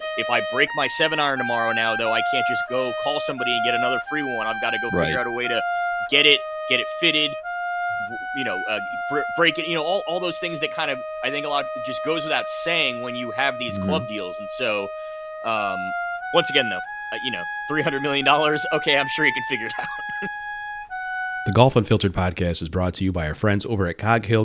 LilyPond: \new Staff \with { instrumentName = "clarinet" } { \time 4/4 \tempo 4 = 89 dis''4 ais''4 g''4 f''4 | dis''4 f''4 g''2 | f''4 dis''2 f''4 | fis''4 f''4 dis''2~ |
dis''1~ | dis''2. f''4 | fis''4 gis''2 fis''4 | a''4 gis''2 fis''4 | }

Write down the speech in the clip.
if i break my seven iron tomorrow now though i can't just go call somebody and get another free one i've got to go right. figure out a way to get it get it fitted you know uh, break it you know all, all those things that kind of i think a lot of just goes without saying when you have these mm-hmm. club deals and so um once again though uh, you know 300 million dollars okay i'm sure you can figure it out The Golf Unfiltered podcast is brought to you by our friends over at Cog Hill